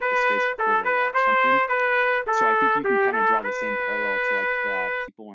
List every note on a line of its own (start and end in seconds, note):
0.01 0.57 B4
0.58 0.84 A4
0.84 1.12 B4
1.13 1.68 C5
1.68 2.25 B4
2.26 2.83 A4
2.84 3.12 G4
3.12 3.40 A4
3.43 5.08 B4